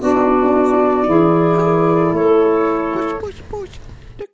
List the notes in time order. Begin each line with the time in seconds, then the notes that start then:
0.00 B3 D4 F#4 D5
1.05 E3 E4 G#4
2.12 A3 A4 C#5